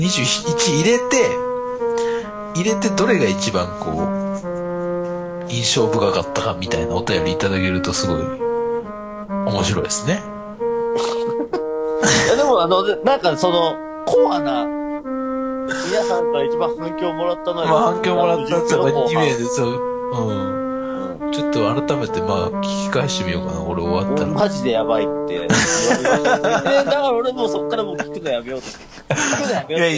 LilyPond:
\new Staff \with { instrumentName = "bassoon" } { \time 4/4 \tempo 4 = 68 gis8 ais8 b4 ais8 gis8 g4 | gis8 g8 f4. dis8 cis8 ais,8 | dis8 cis'8 c'8 ais8 gis8 g8 gis4 | ais4 dis2 dis'4 |
d'4 c'4 ais4 dis'4 | a4 ais4 b4 c'4 | d'4 a8 g8 fis4 g4 | d4 e8 d8 cis4 d4 | }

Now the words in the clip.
21入れて、入れてどれが一番こう、印象深かったかみたいなお便りいただけるとすごい面白いですね。いや、でも、あの、なんかその、コアな、皆さんから一番反響もらったのは、まあ反響もらったやつは2後半名でそう、うん。うん。ちょっと改めてまあ聞き返してみようかな、俺終わったら。マジでやばいって言われました、 だから俺もうそっからもう聞くのやめようと。聞くのやめいや、ようって。